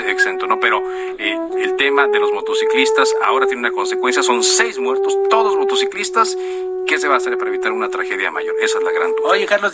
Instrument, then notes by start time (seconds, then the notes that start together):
horn
0.00 F#4
1.19 E4
1.49 F#4
1.78 G#4
2.39 A4
3.26 G4
3.58 F#4
4.73 G4
5.94 F#4
8.32 A4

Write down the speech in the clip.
exento, no, pero eh, el tema de los motociclistas ahora tiene una consecuencia, son seis muertos, todos motociclistas. ¿Qué se va a hacer para evitar una tragedia mayor? Esa es la gran duda. Oye, Carlos,